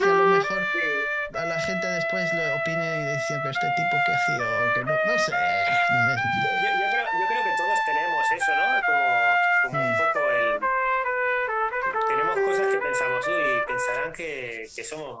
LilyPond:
\new Staff \with { instrumentName = "trumpet" } { \time 4/4 \tempo 4 = 136 g'4 d''2 e''4~ | e''1 | f''2 d''4 dis''4 | f''2 g''2 |
a''2. g''4 | f''2 e''4 d''4 | c''4 b'4 a'8 b'16 c''16 a'4 | g'4 b'4 d''4 b'4 | }